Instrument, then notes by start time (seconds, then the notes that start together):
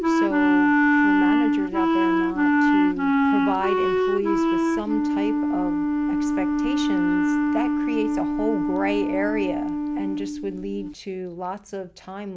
clarinet
0.00 E4
0.29 D4
1.71 E4
2.33 D4
2.94 C#4
3.58 F#4
4.21 E4
4.82 D4